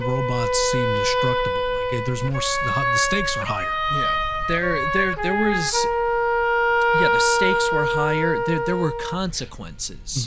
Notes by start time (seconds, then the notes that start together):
0.00 B4
2.33 C#5
3.45 D#5
4.60 C#5
5.16 G#4
5.72 A#4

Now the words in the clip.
robots seem destructible. Like it, there's more the, the stakes are higher. Yeah, there, there, there was. Yeah, the stakes were higher. There, there were consequences.